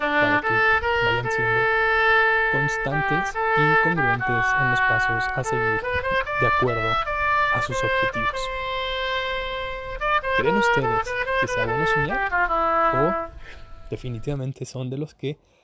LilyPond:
\new Staff \with { instrumentName = "oboe" } { \time 4/4 \tempo 4 = 144 d'4 a'4 ais'4 a'4~ | a'2. g'4 | a'4. g'8 fis'2~ | fis'4 a'4 b'8 c''8 d''4 |
e''4 d''4. c''4 d''8 | c''1 | d''8 c''8 ais'4 a'8 b'8 c''8 b'8 | a'4 g'8 f'8 e'2 | }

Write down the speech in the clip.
para que vayan siendo constantes y congruentes en los pasos a seguir de acuerdo a sus objetivos. ¿Creen ustedes que sea bueno soñar? ¿O definitivamente son de los que